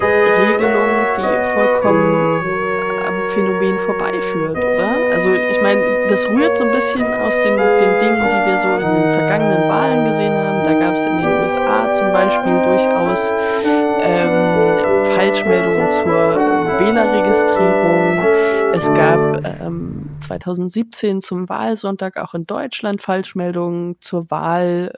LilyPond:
<<
  \new Staff \with { instrumentName = "trumpet" } { \time 4/4 \tempo 4 = 99 dis''4 e''4 dis''4 cis''4~ | cis''2.~ cis''8 dis''8~ | dis''2~ dis''8 cis''4 dis''8~ | dis''8 f''2 fis''4 g''8~ |
g''1~ | g''2~ g''8 fis''4.~ | fis''8 e''2~ e''8 fis''4~ | fis''4 e''2 d''4 | }
  \new Staff \with { instrumentName = "horn" } { \time 4/4 b'4 cis''4. b'4. | ais'2.~ ais'8 b'8~ | b'2~ b'8 cis''4 b'8~ | b'4. ais'2~ ais'8~ |
ais'2~ ais'8 d''8 c''8 d''8~ | d''8 c''4 a'2 b'8~ | b'4. a'2~ a'8 | b'2 a'8 g'8 fis'4 | }
  \new Staff \with { instrumentName = "trombone" } { \time 4/4 gis'4 fis'2 gis'4 | fis'1~ | fis'1~ | fis'8 gis'4 d'4 dis'4.~ |
dis'2~ dis'8 g'4. | f'8 dis'4 e'4 d'4.~ | d'4. cis'8 d'8 e'8 fis'8 e'8 | d'2 cis'4 a4 | }
  \new Staff \with { instrumentName = "tuba" } { \time 4/4 gis4 ais4 b4 e4 | fis2.~ fis8 b8~ | b2~ b8 ais4 b8~ | b8 gis4 ais4 dis4.~ |
dis4. dis'4 b4.~ | b8 c'4 cis'4 d'8 cis'8 b8 | a8 g4 a8 b8 cis'8 d'8 cis'8 | b8 a8 g4 a4 d4 | }
>>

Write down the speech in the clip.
Regelung, die vollkommen am Phänomen vorbeiführt, oder? Also ich meine, das rührt so ein bisschen aus den, den Dingen, die wir so in den vergangenen Wahlen gesehen haben. Da gab es in den USA zum Beispiel durchaus ähm, Falschmeldungen zur äh, Wählerregistrierung. Es gab ähm, 2017 zum Wahlsonntag auch in Deutschland Falschmeldungen zur Wahl.